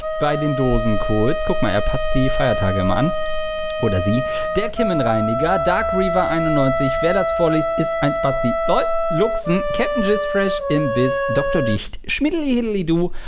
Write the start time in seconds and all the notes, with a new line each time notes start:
0.00 D#5
4.75 E5
9.43 D5
10.60 C#5